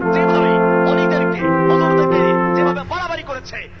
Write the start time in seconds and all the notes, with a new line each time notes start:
0.00 F3 A3 C4 F4
1.35 E3 C4 G4
2.09 F3 A4
2.43 F4